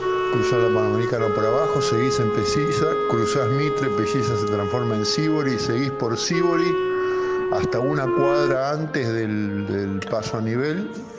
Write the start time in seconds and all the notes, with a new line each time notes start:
0.00 F#4
1.15 G#4
6.30 F#4
8.02 F4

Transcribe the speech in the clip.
cruzás la Panamericana por abajo, seguís en Pelliza, cruzás Mitre, Pelliza se transforma en Sibori, seguís por Sibori hasta una cuadra antes del, paso a nivel,